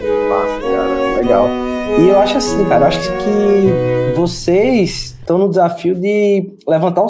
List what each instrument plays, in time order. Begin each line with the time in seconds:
0.00 tuba G#3, viola D#4, saxophone G#4, violin B4
0.60 tuba A#3, viola C#4, saxophone F#4, violin C#5
1.23 viola B3, tuba B3, violin D#5
1.84 tuba G#3, saxophone G#4
2.45 tuba E3, violin C#5
3.02 tuba F#3, viola A#3, saxophone F#4
3.64 tuba B2, viola D#4, violin B4